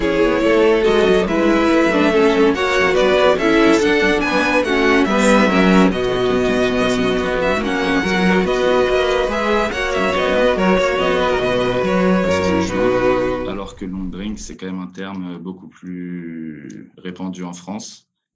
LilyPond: <<
  \new Staff \with { instrumentName = "violin" } { \time 4/4 \tempo 4 = 142 cis''2 dis''4 e''4~ | e''2 fis''4 d''4 | e''4 fis''4 gis''4 fis''4 | e''2 dis''2~ |
dis''4. e''8 fis''2 | dis''2 e''4 fis''8 e''8 | dis''4 cis''4 dis''2 | cis''2 b'2 | }
  \new Staff \with { instrumentName = "violin" } { \time 4/4 gis'4 a'2 b'4~ | b'4 a'4 cis''4 b'4 | a'2 b'4 fis'4 | b'4 ais'4 fis'2~ |
fis'2. ais'4 | b'2. cis''4~ | cis''8 b'8 ais'8 cis''4 b'16 ais'16 b'4~ | b'4 ais'4 fis'2 | }
  \new Staff \with { instrumentName = "viola" } { \time 4/4 e'2 fis'4 e'4~ | e'8 d'8 cis'4 fis'2 | e'4 d'2 cis'4 | b4 cis'4 b2~ |
b2 cis'4 fis'4~ | fis'2 gis'4 fis'4~ | fis'1~ | fis'4. e'8 dis'2 | }
  \new Staff \with { instrumentName = "cello" } { \time 4/4 cis'8 b8 a4 gis8 fis8 gis4 | a2 ais4 b4 | cis'4 d'4 b4 a4 | g4 fis4 b,2~ |
b,4 b4 ais4 fis4 | b4 ais4 gis4 ais4 | b4 fis8 ais8 b4 b,4 | fis4 fis,4 b,2 | }
>>